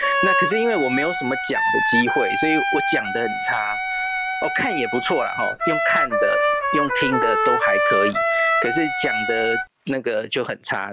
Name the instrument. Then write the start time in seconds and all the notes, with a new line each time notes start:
trumpet
0.01 C#5
0.50 F#5
1.53 A5
2.05 G5
3.03 F#5
5.59 E5
6.10 D5
6.61 C#5
6.88 B4
7.12 A4
7.60 D5
8.14 E5
8.63 F#5